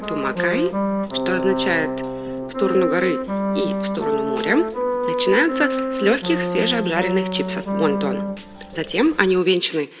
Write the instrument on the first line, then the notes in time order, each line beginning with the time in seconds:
bassoon
0.00 G#3
0.35 F3
0.71 G3
1.08 C3
2.52 C4
3.26 G3
3.98 A3
4.73 B3
5.45 C4
6.21 F3
6.94 F#3
7.64 G3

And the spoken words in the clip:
Тумакай, что означает «в сторону горы» и «в сторону моря», начинаются с легких свежеобжаренных чипсов «Вонтон». Затем они увенчаны